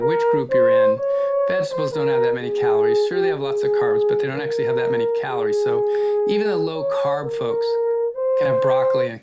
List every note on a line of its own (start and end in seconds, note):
0.00 0.48 A#4
0.49 0.97 C5
0.97 1.69 C#5
1.70 1.91 C5
1.91 2.39 A#4
2.40 3.12 G#4
3.12 3.36 G4
3.36 4.32 G#4
4.33 5.27 A#4
5.27 6.71 G#4
6.72 7.20 C#5
7.22 8.14 A#4
8.14 9.10 C5